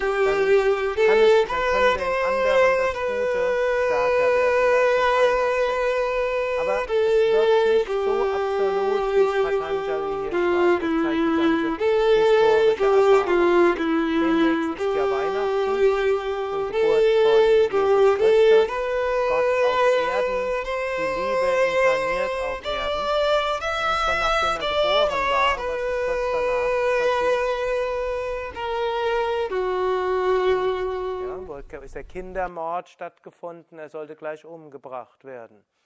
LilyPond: \new Staff \with { instrumentName = "violin" } { \time 4/4 \tempo 4 = 61 g'4 a'8 b'8 c''4 b'4~ | b'2. a'4 | g'2~ g'8 f'8 e'4 | a'4 g'8 f'8 e'4 g'4~ |
g'4 a'4 g'8 a'8 b'4~ | b'4 c''2 d''4 | e''4 d''8 cis''8 b'2~ | b'4 ais'4 fis'2 | }